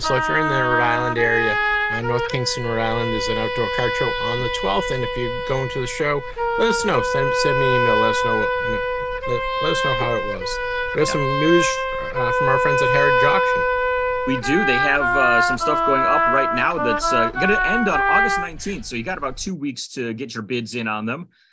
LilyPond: \new Staff \with { instrumentName = "oboe" } { \time 4/4 \tempo 4 = 104 dis'2 gis'4. ais'8 | b'1~ | b'2. ais'4 | b'1 |
c''2 b'4 c''4~ | c''4 b'2.~ | b'4 g'4 f'4 e'4~ | e'4 d'8 e'8 fis'4 g'4 | }